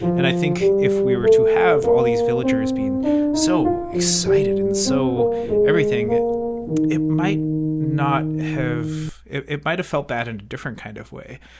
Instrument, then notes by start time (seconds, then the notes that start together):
tuba
0.01 F3
0.60 G3
1.22 A3
1.83 A#3
2.42 C4
3.03 D4
3.33 D#4
3.64 F4
3.93 F3
4.25 G3
4.85 C4
5.16 A#3
5.48 G#3
6.08 A#3
6.67 D#3